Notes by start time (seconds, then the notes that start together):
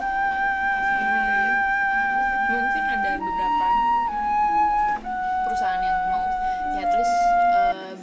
0.00 G5
3.19 A#5
4.07 G#5
5.02 F#5
6.81 F5